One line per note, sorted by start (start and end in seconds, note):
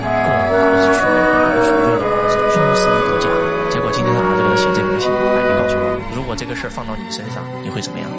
0.00 0.48 G#3
0.00 0.50 B3
0.00 0.50 G#4
0.00 1.00 E5
0.48 0.98 A#3
0.48 1.00 C#4
0.48 2.00 F#4
1.00 1.51 B3
1.00 1.97 D#4
1.00 1.49 D#5
1.49 2.01 A#3
1.49 1.99 C#5
1.97 2.51 G#3
1.97 3.98 G#4
1.97 4.00 B4
1.97 2.99 D#5
2.53 3.02 F#3
2.99 3.98 E3
2.99 4.99 C#5
3.98 4.98 F#3
3.98 6.01 F#4
3.98 5.00 A#4
5.00 6.01 B2
5.00 6.00 B4
5.00 6.01 D#5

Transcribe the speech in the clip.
供儿子去美国读书，为了儿子终身不嫁。结果今天他儿子给他写这封信，哎，你告诉我，如果这个事儿放到你身上，你会怎么样？